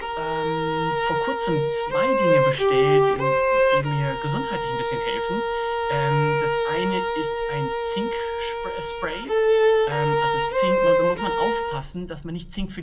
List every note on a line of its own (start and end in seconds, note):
0.00 1.90 A#4
1.90 2.54 C5
2.58 3.19 G4
3.19 3.83 C5
3.83 9.26 A#4
9.28 9.90 A4
9.90 10.52 A#4
10.52 11.16 C5
11.17 11.81 A#4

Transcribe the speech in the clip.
ähm, vor kurzem zwei Dinge bestellt, im, die mir gesundheitlich ein bisschen helfen. Ähm, das eine ist ein Zink-Spray. Ähm, also Zink, da muss man aufpassen, dass man nicht Zink für